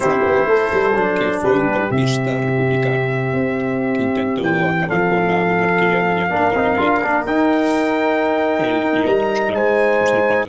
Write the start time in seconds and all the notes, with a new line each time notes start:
0.00 C4 E4 G4 C5
0.25 B3
0.46 A3 A4
0.73 G3
0.94 F#3 D4
1.42 G3 G4 B4
1.90 C3 C4 E5
3.32 C4
4.40 E3 G5
4.87 F3 A4 F5
6.29 A#3 D4 A#4
6.54 C4 D#4
6.77 D4 F4
7.02 A#3 D4
7.26 D#4 G5
9.05 G3 A#5
9.51 G#3 C5 G#5